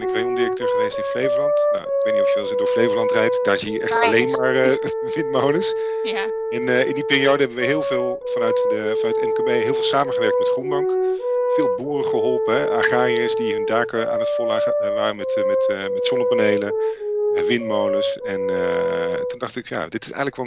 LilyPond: \new Staff \with { instrumentName = "horn" } { \time 4/4 \tempo 4 = 99 fis'4 b'8 cis''8 d''4 cis''4 | b'2 a'2~ | a'1~ | a'8 cis''4 b'4 a'4.~ |
a'8 b'4 fis'4 b'4 a'8~ | a'2. d''4~ | d''4 c''4 b'4. a'8 | gis'4 cis''4 b'2 | }